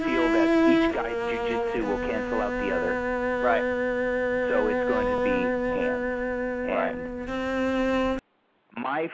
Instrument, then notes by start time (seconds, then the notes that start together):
cello
0.00 E4
0.90 A#3
1.81 B3
7.27 C4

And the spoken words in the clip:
feel that each guy's jujitsu will cancel out the other. Right. so it's going to be hands. Right. And my